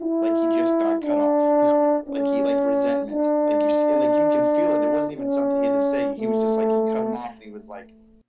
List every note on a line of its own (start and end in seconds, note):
0.00 1.01 E4
1.01 2.05 D4
2.06 3.08 C#4
3.08 5.15 D4
5.16 6.17 C#4
6.17 7.20 A3